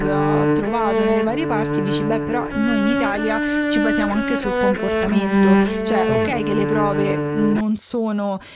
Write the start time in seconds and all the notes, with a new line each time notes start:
0.00 D3
0.65 A3
1.27 D3
2.51 C#4
3.16 D4
4.13 C#4
4.42 B3
4.77 A3
5.10 G3
5.67 A3
6.29 D3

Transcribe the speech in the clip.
che ho trovato nelle varie parti, dici, beh, però noi in Italia ci basiamo anche sul comportamento, cioè, mm. ok che le prove non sono,